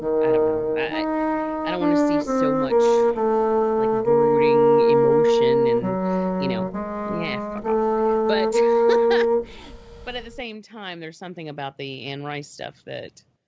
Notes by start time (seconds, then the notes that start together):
0.00 D#3
0.90 D#4
1.79 D4
2.26 C4
2.69 A#3
3.14 A3
4.03 A#3
5.81 F#3
6.72 G#3
7.62 A3
8.51 A#3